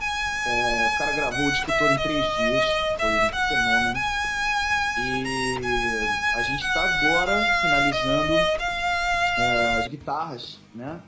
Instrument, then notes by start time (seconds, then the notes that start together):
violin
0.00 G#5
1.31 F#5
1.68 E5
1.97 D#5
2.98 E5
3.32 F#5
3.94 G#5
5.24 A#5
5.62 G#5
6.61 F#5
7.25 F5
7.91 D#5
8.59 F5